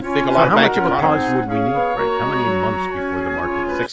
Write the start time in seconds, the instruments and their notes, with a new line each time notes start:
0.00 bassoon C#4, clarinet F4, oboe C#5, flute G#5
0.29 oboe B4
0.50 bassoon D#4, clarinet F#4, oboe A#4, flute F#5
0.75 bassoon C#4, clarinet F4
0.97 bassoon C4, clarinet D#4, oboe G#4
1.45 bassoon C#4, clarinet G#4, oboe C#5, flute F5
1.73 bassoon B3
1.95 bassoon A#3, clarinet F#4, flute A#5
2.20 bassoon G#3
2.45 bassoon F#3
2.91 bassoon C#4, flute G#5
3.18 oboe G#4
3.39 bassoon C#3, clarinet F4, oboe C#5
3.67 oboe B4